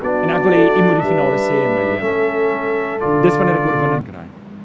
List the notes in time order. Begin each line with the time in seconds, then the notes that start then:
0.00 B3 D4 F#4 D5
0.51 A3
0.99 G3 B4 E5
2.00 A3 C#4 A4
3.00 D3 F4 D5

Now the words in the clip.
en ek wil hê U moet die finale sê in my lewe. Dis wanneer ek oorwinning kry.